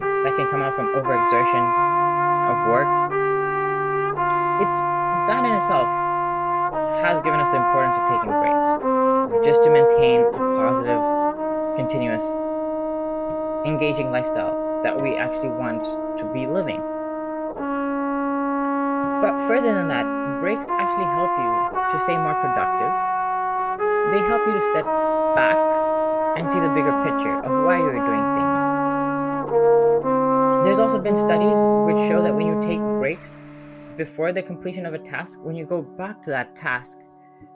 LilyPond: \new Staff \with { instrumentName = "trombone" } { \time 4/4 \tempo 4 = 58 g'4 f'2 g'4 | f'2~ f'8 dis'8 f'4 | d'8 c'8 ais4 c'8 d'8 dis'4~ | dis'1~ |
dis'4 cis'2. | f'4 fis'2 gis'4 | dis'4. cis'4 c'8 cis'4~ | cis'8 ais8 c'4 gis2 | }